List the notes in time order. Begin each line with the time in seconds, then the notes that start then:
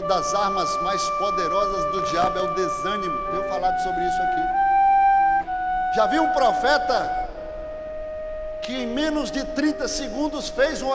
0.00 D5
3.61 F#5
4.52 G5
5.45 F#5
7.26 D#5